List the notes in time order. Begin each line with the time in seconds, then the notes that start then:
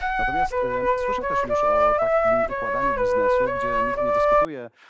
0.00 F#5
0.50 B4
1.21 C#5
1.48 D5
1.98 E5
2.49 C#5
2.96 B4
3.46 C#5
3.96 D5